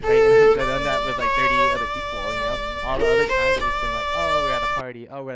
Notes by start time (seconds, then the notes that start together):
0.03 A4
0.59 D5
1.20 C#5
1.75 D5
3.00 A#4
3.29 C5
3.60 D5